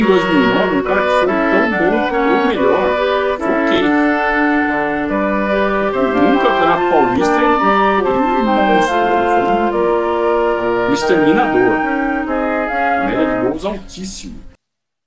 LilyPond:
<<
  \new Staff \with { instrumentName = "flute" } { \time 4/4 \tempo 4 = 142 cis''2 d''4 e''4 | fis''2 d''2 | e''4 fis''2. | d''2 e''8 f''8 g''4 |
a''4 g''8 a''8 ais''4 a''4 | g''4 f''2 d''4~ | d''2 g''2~ | g''4 dis''4 f''4 dis''4 | }
  \new Staff \with { instrumentName = "oboe" } { \time 4/4 ais'2 b'4 a'4~ | a'8 b'8 cis''4 b'2 | a'1 | b'2 c''2~ |
c''4 d''2 c''4~ | c''2. ais'4~ | ais'1~ | ais'4 gis'2. | }
  \new Staff \with { instrumentName = "clarinet" } { \time 4/4 fis'2. e'4 | d'4 cis'4 fis'4 g'4 | e'4 d'2.~ | d'4 g'2. |
f'4 d'4 g'4. f'16 g'16 | dis'4 f'2.~ | f'2 dis'2~ | dis'2 cis'4 dis'4 | }
  \new Staff \with { instrumentName = "bassoon" } { \time 4/4 fis2 b4 cis'4 | d'4 ais4 b2 | cis'4 d'2 d4 | g2 c'8 d'8 e'4 |
f'4 ais4 g4 c'4~ | c'8 ais8 a2 ais4~ | ais4 ais,4 dis4 dis'4 | cis'4 c'4 cis'4 c'4 | }
>>